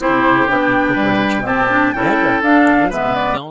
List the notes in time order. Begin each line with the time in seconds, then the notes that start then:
0.00 C4 E4 G4 C5
0.48 B3 D4 G5
0.92 G3 B4
1.43 C4 G4 A5
1.70 D4
1.93 C#4 E4 A4 G5
2.42 D4 F5
2.89 G#3 B3 B4 E5
3.15 D5